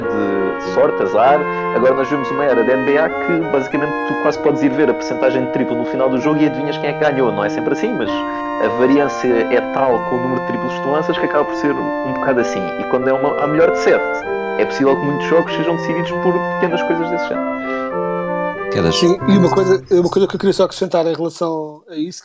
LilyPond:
<<
  \new Staff \with { instrumentName = "trumpet" } { \time 4/4 \tempo 4 = 97 ais'2 c''4 cis''4 | dis''4 f''8 fis''8 gis''4 fis''4~ | fis''2 g''2~ | g''4 ais''4. g''4. |
a''1 | g''4 e''4 f''4 g''4 | a''4 ais''4 a''4 g''8 f''8 | e''4 d''2 c''4 | }
  \new Staff \with { instrumentName = "horn" } { \time 4/4 f'4 ais'4 a'4 ais'4 | gis'2 ais'2~ | ais'1~ | ais'4 d''2 c''4~ |
c''2. d''4~ | d''4 c''2 ais'4 | a'4 d''8 c''4. d''4~ | d''8 c''4. b'4 g'4 | }
  \new Staff \with { instrumentName = "trombone" } { \time 4/4 cis'2 f'2 | dis'4 cis'8 dis'8 f'4 dis'4~ | dis'1~ | dis'4 f'2 e'4 |
f'1 | g'2 c'8 d'8 e'4 | f'4 g'4 f'4 d'4 | e'8 g'8 a'8 d'8 g'8 f'8 e'4 | }
  \new Staff \with { instrumentName = "tuba" } { \time 4/4 ais4 fis4 f4 ais4 | c'4 cis'4 d'4 dis'4~ | dis'2 dis2 | dis'4 d'4 ais4 c'4 |
f2 f'8 e'8 d'8 c'8 | b4 c'8 ais8 a4 g4 | f4 e4 f4 b4 | c'4 f4 g4 c4 | }
>>